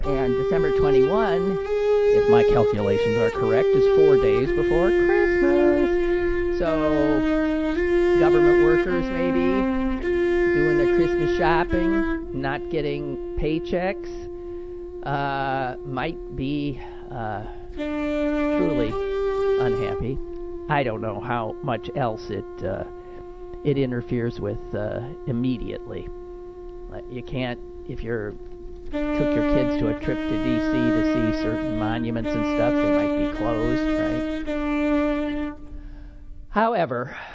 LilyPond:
\new Staff \with { instrumentName = "viola" } { \time 4/4 \tempo 4 = 54 g'4. gis'4 ais'8 g'4 | f'2 dis'4 f'4 | c'4 f'4. e'8 f'4~ | f'1 |
d'4 g'4 f'2~ | f'1~ | f'2 d'4 dis'4~ | dis'4 d'4 dis'4 d'4 | }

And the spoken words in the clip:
and December 21, if my calculations are correct, is four days before Christmas. So, government workers maybe doing their Christmas shopping, not getting paychecks, uh, might be uh, truly unhappy. I don't know how much else it uh, it interferes with uh, immediately. You can't if you're took your kids to a trip to D.C. to see certain monuments and stuff, they might be closed, right? However,